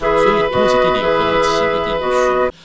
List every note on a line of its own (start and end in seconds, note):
0.00 0.49 E3
0.00 0.49 G#4
0.00 2.50 B4
0.00 0.51 E5
0.49 1.01 B3
0.49 0.99 F#4
0.49 1.00 D#5
0.99 2.01 E3
0.99 1.99 G#4
0.99 1.99 E5
1.99 2.50 B3
1.99 2.49 F#4
1.99 2.49 D#5